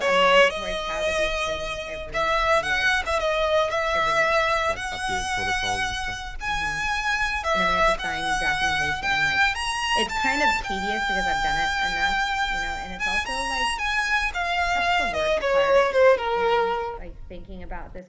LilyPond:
\new Staff \with { instrumentName = "violin" } { \time 4/4 \tempo 4 = 113 cis''4 dis''2. | e''4 fis''8. e''16 dis''4 e''4~ | e''4 fis''2. | gis''2 e''4 fis''4~ |
fis''4 g''4 ais''4 a''4 | g''1~ | g''8 gis''8 ais''4 gis''4 f''4~ | f''8 dis''8 cis''4 c''8 ais'4. | }